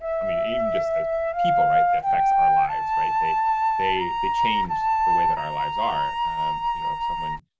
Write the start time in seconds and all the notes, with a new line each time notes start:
0.00 E5
1.33 F5
2.02 G5
2.67 A5
3.98 A#5
4.68 A5
5.35 A#5